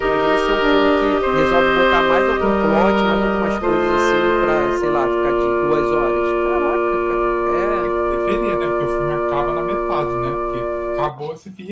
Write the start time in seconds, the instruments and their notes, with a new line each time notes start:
0.00 bassoon D#4, clarinet G4, oboe A#4, flute D#5
0.61 bassoon D4
1.22 bassoon C4, oboe C5
2.40 bassoon G3, oboe A#4
3.60 bassoon A3, clarinet F4, oboe C5
4.79 bassoon A#3, oboe A#4, flute D5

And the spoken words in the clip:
Imagina se é um filme que resolve botar mais algum plot, mais algumas coisas assim pra, sei lá, ficar de duas horas. Caraca, cara. É. Deveria, né? Porque o filme acaba na metade, né? Porque acabou esse filme.